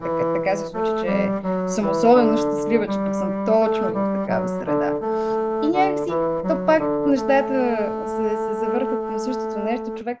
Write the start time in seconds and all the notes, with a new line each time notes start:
0.00 E3
0.73 A3
1.05 G3
1.43 F#3
1.81 E3
2.12 D3
2.86 G3
3.59 A3
3.93 G3
4.28 F#3
4.64 D3
5.00 A3
5.71 D3
6.07 E3
6.43 F#3
6.77 D3
7.15 A3